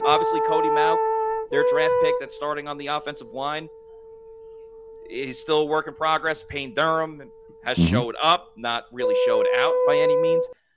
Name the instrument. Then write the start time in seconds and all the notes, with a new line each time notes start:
horn
0.00 A4
1.51 B4
2.23 A4
8.99 B4